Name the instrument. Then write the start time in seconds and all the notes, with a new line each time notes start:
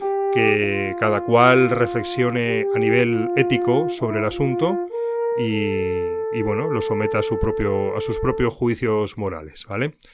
horn
0.00 G4
0.61 F4
2.45 G4
3.06 F4
3.97 E4
4.29 F4
4.90 A#4
5.49 A4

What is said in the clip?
Que cada cual reflexione a nivel ético sobre el asunto y, bueno, lo someta a, su propio, a sus propios juicios morales, ¿vale?